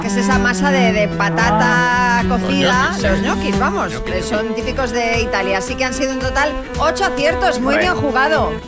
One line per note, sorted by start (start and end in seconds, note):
0.02 0.48 G3
0.48 0.95 F#3
0.95 1.90 E3
1.90 2.86 F#3
2.87 3.81 G3
3.81 4.75 A3
4.75 5.69 B3
5.69 6.64 C4
6.66 7.61 B3
7.64 8.59 A3